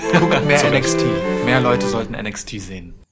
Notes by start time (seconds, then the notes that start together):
0.00 A3 E4 C5
0.22 G3
0.42 F#3 A4 D5
0.62 D3 F#4
0.79 E3 E4 G4 C5
1.21 F#3 D4 A4
1.42 D3
1.61 G3 B4
1.79 G4